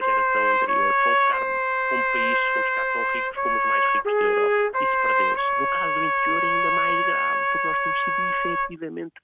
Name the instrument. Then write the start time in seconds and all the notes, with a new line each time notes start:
trumpet
0.00 C5
0.67 C#5
1.32 C5
3.35 C#5
4.04 G#4
4.73 C5
5.35 C#5